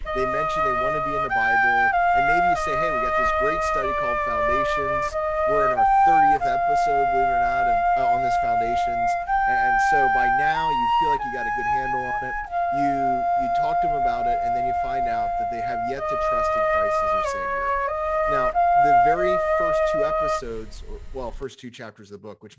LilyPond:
\new Staff \with { instrumentName = "flute" } { \time 4/4 \tempo 4 = 94 dis''2 g''4 f''4 | dis''2 d''2 | dis''4 g''4 f''2~ | f''2~ f''8 g''4.~ |
g''8 ais''4 gis''2 f''8~ | f''1~ | f''4 dis''2 cis''4 | dis''4 f''4 dis''2 | }